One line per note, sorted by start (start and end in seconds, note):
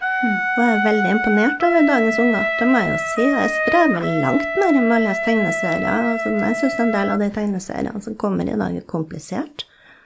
0.00 1.59 F#5
1.59 3.16 E5
3.16 3.96 D#5
4.02 7.22 E5